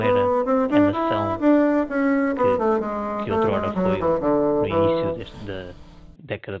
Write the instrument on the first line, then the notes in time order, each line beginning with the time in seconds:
bassoon
0.00 B3
0.45 C4
0.70 D4
0.92 E4
1.39 D4
1.89 C#4
2.36 B3
2.58 A3
2.80 G#3
3.29 A3
3.50 G#3
3.74 F#3
3.99 E3
4.19 D3
4.69 E3